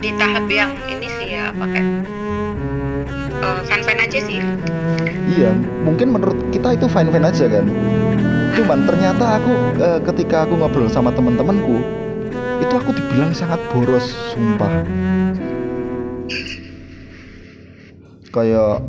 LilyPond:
\new Staff \with { instrumentName = "cello" } { \time 4/4 \tempo 4 = 117 gis4 cis'8 c'8 ais8 gis8 fis4 | gis4 cis4 cis'8 b8 ais4 | gis8 fis8 e4 fis4 b,4~ | b,4 e2 a4 |
d'4 cis'4 b4 a4~ | a1 | b4 cis'4 ais4 b8 ais8 | gis8 e8 fis4 b,2 | }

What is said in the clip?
di tahap yang ini sih ya apa kayak eh, fan-fan aja sih Iya, mungkin menurut kita itu fine fine aja kan. Cuman ternyata aku eh, ketika aku ngobrol sama teman-temanku, itu aku dibilang sangat boros, sumpah. Kayak